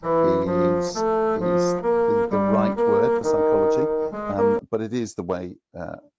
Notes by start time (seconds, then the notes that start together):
0.02 E3
0.45 F3
0.94 A3
1.39 F3
1.82 A#3
2.30 G3
2.75 A#3
3.22 D#3
4.11 G#3
4.36 A#3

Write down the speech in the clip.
is is the the right word for psychology, um, but it is the way uh,